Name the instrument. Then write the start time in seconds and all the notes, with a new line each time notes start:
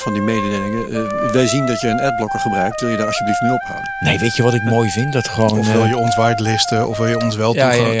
flute
0.00 C5
0.93 D5
1.35 E5
1.79 F5
2.26 G5
2.70 D#5
3.15 F5
3.59 G5
5.54 G#5
5.77 G5
5.95 F5
6.43 G5
6.63 F5
6.88 D#5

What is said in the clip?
van die mededelingen. eh, wij zien dat je een adblocker gebruikt. Wil je daar alsjeblieft mee ophouden? Nee, weet je wat ik mooi vind? Dat gewoon... Of wil eh, je ons whitelisten, of wil je ons wel Ja, toegang- ja, ja.